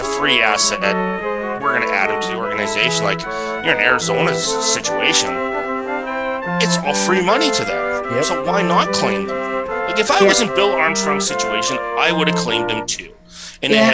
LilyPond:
<<
  \new Staff \with { instrumentName = "trumpet" } { \time 4/4 \tempo 4 = 149 cis''2 dis''2 | cis''4 dis''4 e''2 | fis''2 e''4~ e''16 fis''16 e''8 | d''4 e''4. f''8 g''4 |
a''4 g''4 f''2 | e''4 d''2 e''4 | f''4 g''8 f''8 e''2 | f''4 d''4 c''4 ais'4 | }
  \new Staff \with { instrumentName = "saxophone" } { \time 4/4 gis'4 cis''2 c''4 | cis''8 b'8 a'4 b'8 a'8 gis'4 | cis''4 b'8 a'8 g'4 a'4 | g'2. c''4~ |
c''4 b'4 c''4 d''4 | c''2 b'4 c''4~ | c''4 d''4 c''4 ais'4 | c''4. ais'4 a'8 f'4 | }
  \new Staff \with { instrumentName = "trombone" } { \time 4/4 e'2 a'4 gis'8 fis'8 | e'4 fis'4 e'2~ | e'4 dis'4 b4 c'4 | d'4~ d'16 c'8 d'16 c'8 d'8 e'4 |
f'8 e'8 d'4 a'4 g'4~ | g'4 a'4 g'2 | a'4 g'2. | f'2 dis'4 d'4 | }
  \new Staff \with { instrumentName = "cello" } { \time 4/4 cis'8 b8 a8 gis8 fis4 gis4 | a4 gis8 fis8 gis4 e4 | a4 b4 e4 a4 | b4 c'8. b16 c'2 |
f4 g4 a4 b4 | c'4 f4 g4 c'4 | b8 a8 b4 c'4 g4 | a4 ais4 f4 ais,4 | }
>>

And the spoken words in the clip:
a free asset. We're going to add him to the organization. Like you're in Arizona's situation, it's all free money to them. Yep. So why not claim them? Like if I Yeah. was in Bill Armstrong's situation, I would have claimed him too. And Yeah. it